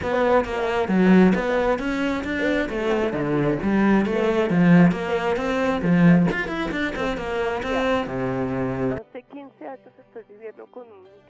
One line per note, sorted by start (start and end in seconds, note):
0.02 0.44 B3
0.44 0.88 A#3
0.88 1.33 F#3
1.34 1.78 B3
1.78 2.23 C#4
2.24 2.68 D4
2.69 3.13 A3
3.13 3.58 D3
3.62 4.05 G3
4.05 4.50 A3
4.50 4.91 F3
4.91 5.36 A#3
5.36 5.81 C4
5.82 6.26 F3
6.31 6.48 F4
6.48 6.70 E4
6.71 6.93 D4
6.95 7.17 C4
7.17 7.61 A#3
7.62 8.06 C4
8.06 8.96 C3